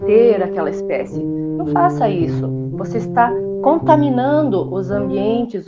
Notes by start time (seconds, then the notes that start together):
0.00 G3
1.12 D#3
1.64 D3
2.19 C3
2.72 F3
3.26 G3
3.81 C3
4.91 C4